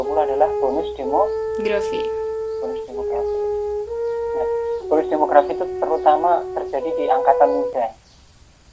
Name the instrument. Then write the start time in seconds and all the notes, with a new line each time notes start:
horn
0.02 G#4
1.01 A4
2.91 G#4
3.87 A#4
4.80 F#4
6.78 B4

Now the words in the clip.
adalah bonus demografi. Bonus demografi. Nah, bonus demografi itu terutama terjadi di angkatan muda.